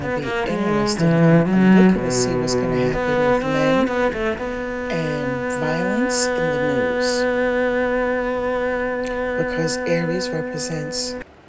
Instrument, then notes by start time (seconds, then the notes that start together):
cello
0.01 B3
0.23 A#3
0.47 G#3
0.98 E3
1.46 F#3
1.95 B2
2.93 B3
3.41 C4
3.87 B3
4.13 A3
4.37 B3